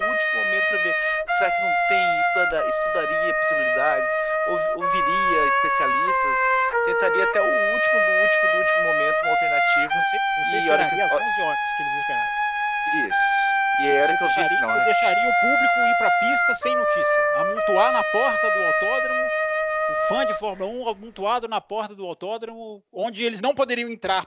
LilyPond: \new Staff \with { instrumentName = "trumpet" } { \time 4/4 \tempo 4 = 94 dis''2 f''2 | dis''2.~ dis''8 cis''8~ | cis''4. c''4 ais'4 dis''8~ | dis''2~ dis''8 f''4 g''8~ |
g''4. gis''2~ gis''8~ | gis''8 g''2~ g''8 f''4~ | f''2 d''4. dis''8~ | dis''1 | }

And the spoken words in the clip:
último momento para ver, será que não tem, estuda, estudaria possibilidades, ouviria especialistas, tentaria até o último do último do último momento uma alternativa. Você, você e esperaria que, as 11 horas que eles esperaram. Isso. E aí, a hora que eu vi isso, não, Você né? deixaria o público ir para a pista sem notícia, amontoar na porta do autódromo, o fã de Fórmula 1 amontoado na porta do autódromo, onde eles não poderiam entrar